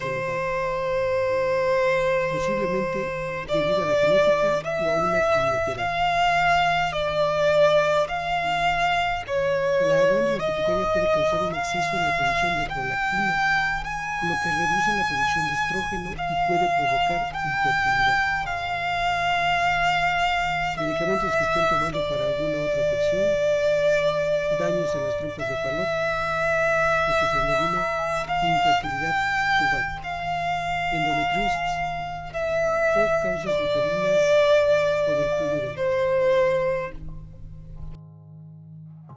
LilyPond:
\new Staff \with { instrumentName = "violin" } { \time 4/4 \tempo 4 = 52 c''2. d''4 | e''4 f''4 d''4 f''4 | cis''4 dis''4 f''4 g''4 | gis''2 f''4 g''4 |
f''2 e''4 d''4~ | d''2 e''2~ | e''8 f''8 g''4 f''2 | e''4 d''2 c''4 | }